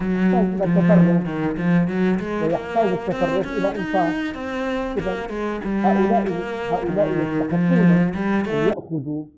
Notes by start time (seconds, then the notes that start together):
0.00 F#3
0.65 F3
1.25 D#3
1.57 F3
1.88 F#3
2.19 G#3
2.50 A#3
3.11 C4
3.43 C#4
3.75 D#4
4.34 C4
5.00 A#3
5.29 G#3
5.64 G3
6.27 A#3
6.87 D#3
7.51 F3
8.14 G3
8.45 A3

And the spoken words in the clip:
تحتاج إلى تفرغ ويحتاج التفرغ إلى إنفاق. إذا هؤلاء هؤلاء يستحقون أن يأخذوا